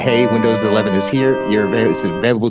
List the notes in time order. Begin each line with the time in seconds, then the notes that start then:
0.00 G3 D4 B4 D5
0.59 D#4
0.86 D4
1.12 C3 D#4 G4 C5